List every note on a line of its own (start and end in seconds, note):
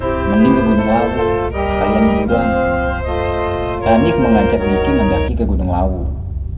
0.00 0.37 C4
0.00 1.12 E4
0.00 0.77 G4
0.00 1.50 C5
0.37 0.75 B3
0.76 1.52 A3
0.76 1.50 A4
1.13 1.51 F4
1.50 2.28 G3
1.50 2.26 G4
1.50 2.26 A#4
1.50 2.26 D#5
2.26 3.04 F3
2.26 3.02 C4
2.26 3.80 C5
2.26 3.02 F5
3.02 3.81 A3
3.02 4.55 F4
3.02 3.78 D#5
3.78 4.56 A#3
3.78 5.28 A#4
3.78 4.16 C#5
4.17 4.55 C5
4.56 5.28 D#3
4.56 4.93 F#4
4.56 5.28 C#5
4.93 5.28 D#4